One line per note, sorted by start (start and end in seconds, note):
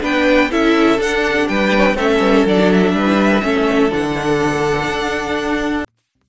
0.00 0.51 B3
0.00 0.49 D4
0.00 0.50 B4
0.00 0.51 G5
0.51 0.98 C#4
0.51 0.98 E4
0.51 1.49 A4
0.51 1.00 E5
0.98 1.95 D4
0.98 1.47 D4
0.98 1.48 F#5
1.48 1.95 G3
1.48 1.96 B4
1.48 1.97 G5
1.95 2.19 A3
1.95 2.47 C#4
1.95 2.93 A4
1.95 2.46 E5
2.19 2.44 G3
2.44 2.93 F#3
2.44 3.42 D4
2.44 2.72 D5
2.72 3.92 E5
2.93 3.41 G3
2.93 3.44 B4
3.42 3.92 A3
3.42 3.89 C#4
3.42 5.85 A4
3.89 4.89 D3
3.89 5.84 D4
3.89 5.85 F#5
4.89 5.85 D4